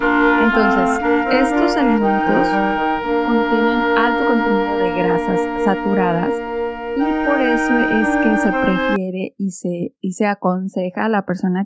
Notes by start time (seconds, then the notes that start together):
0.00 A#3 D4 F4 A#4
0.50 A3 C4 F5
1.00 A#3 D4 A#4
1.25 C4 D#4
1.49 D4 F4
1.74 A#3 D4
1.98 D#3 D#4 G5
2.25 F3
2.50 G3
2.75 D#3
3.01 A#3 D4 F5
6.97 D#4 G5
8.00 D4
8.51 C4 C5
8.73 G#5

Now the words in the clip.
Entonces, estos alimentos contienen alto contenido de grasas saturadas y por eso es que se prefiere y se, y se aconseja a la persona